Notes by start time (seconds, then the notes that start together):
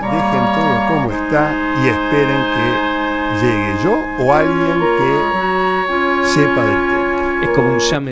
0.00 G3 A#3 C#5 A#5
1.08 G#3 D#4 C5 G#5
4.26 C#4 F4 C#5
4.79 A#3 A#5
5.06 G#3
5.32 F#3 F#4
5.87 C#4 F4 G#5
7.44 A#3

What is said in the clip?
dejen todo como está y esperen que llegue yo o alguien que sepa del tema. Es como un llame